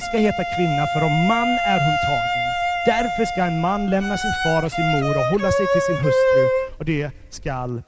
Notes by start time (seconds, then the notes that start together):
0.00 F5
3.98 F#5
4.71 F5
5.01 D#5
5.38 C#5
6.03 C5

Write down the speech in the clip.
ska heta kvinna, för om man är hon tagen. Därför ska en man lämna sin far och sin mor och hålla sig till sin hustru, och det skall